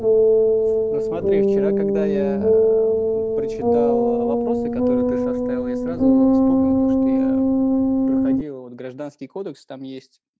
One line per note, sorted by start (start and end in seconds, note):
0.00 1.20 A3
1.22 2.40 G3
2.40 3.60 A3
3.61 4.77 A#3
4.77 5.97 B3
5.99 8.39 C4